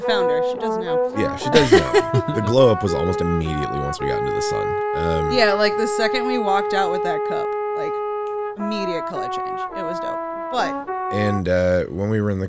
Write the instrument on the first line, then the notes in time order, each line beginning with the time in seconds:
trombone
0.00 B3
0.58 A3
0.84 B3
1.12 C#4
1.42 D4
1.70 E4
2.58 F#4
2.86 G#4
3.44 F#4
3.99 G#4
8.59 E4
9.15 F#4
9.71 E4
10.61 C#4
10.86 F#4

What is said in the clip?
found her. She does now. Yeah, she does now. the glow up was almost immediately once we got into the sun. Um, Yeah, like the second we walked out with that cup, like immediate color change. It was dope. But And uh, when we were in the